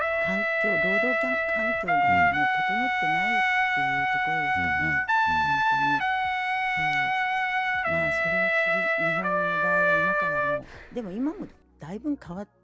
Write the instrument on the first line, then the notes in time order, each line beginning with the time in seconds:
trumpet
0.00 E5
1.87 F5
2.32 F#5
5.07 A5
6.00 F#5
7.84 E5
9.23 D5